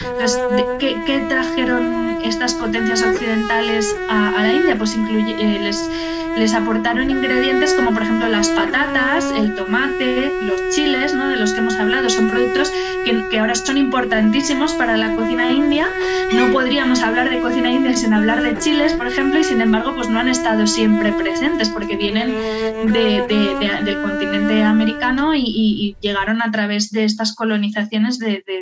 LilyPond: \new Staff \with { instrumentName = "cello" } { \time 4/4 \tempo 4 = 76 b4 e'2~ e'8 fis'8 | gis'4 fis'4 e'2~ | e'4 fis'4 e'4 cis'4 | fis'1~ |
fis'2 e'2 | fis'4 e'2 d'8 e'8 | fis'4 e'2. | a4 b8 cis'8 d'2 | }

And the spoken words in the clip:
Entonces, ¿qué, trajeron estas potencias occidentales a, la India? Pues incluye, eh, les, les aportaron ingredientes como por ejemplo las patatas, el tomate, los chiles, ¿no? de los que hemos hablado, son productos que, que ahora son importantísimos para la cocina india. No podríamos hablar de cocina india sin hablar de chiles, por ejemplo, y sin embargo, pues no han estado siempre presentes porque vienen del continente americano y, llegaron a través de estas colonizaciones de,